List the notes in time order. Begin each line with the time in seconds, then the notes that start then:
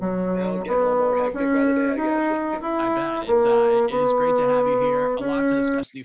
0.00 F#3
0.67 B3
1.33 C#4
1.96 D#4
2.61 E4
3.26 A#3
3.90 B3
5.18 C#4